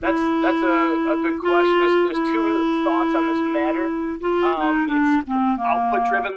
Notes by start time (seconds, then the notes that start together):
0.02 E4
1.42 F4
2.11 E4
4.20 F4
4.57 D#4
4.87 D4
5.27 C4
5.57 A#3